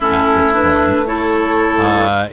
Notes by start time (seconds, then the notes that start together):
0.00 A3 C#4 E4 A4
0.52 D4 B4
1.06 E4 A4 C#5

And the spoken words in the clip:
at this point, uh,